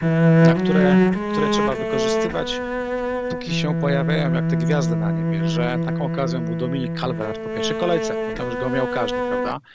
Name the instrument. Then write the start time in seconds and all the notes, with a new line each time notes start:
cello
0.01 E3
0.55 F#3
1.14 G#3
1.73 A3
2.31 B3
3.46 E3
7.21 A3
8.37 B3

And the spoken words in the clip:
na które, które trzeba wykorzystywać póki się pojawiają jak te gwiazdy na niebie, że taką okazją był Dominik Calvert po pierwszej kolejce, potem już go miał każdy, prawda?